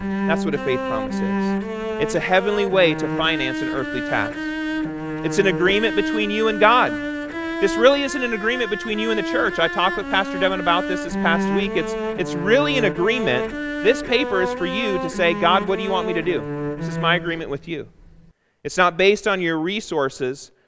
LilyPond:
\new Staff \with { instrumentName = "cello" } { \time 4/4 \tempo 4 = 111 g4 c'4 g4 a4 | ais4 dis4 dis'4 d'4 | dis'4 dis4. dis'4 d'8~ | d'4. e'4 f'4.~ |
f'8 e'4 f'4 cis'4 d'8~ | d'8 g4 a4 d4. | a4 d'4 b4 c'4 | gis4 a4 d4 e4 | }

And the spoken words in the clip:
That's what a faith promise is. It's a heavenly way to finance an earthly task. It's an agreement between you and God. This really isn't an agreement between you and the church. I talked with Pastor Devin about this this past week. It's, it's really an agreement this paper is for you to say, God, what do you want me to do? This is my agreement with you. It's not based on your resources,